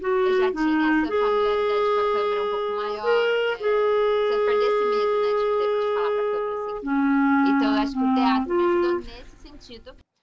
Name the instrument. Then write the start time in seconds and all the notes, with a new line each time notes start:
clarinet
0.00 F#4
0.52 D#4
1.07 G#4
3.02 A#4
3.60 G#4
6.82 C#4
7.91 C4
8.45 F4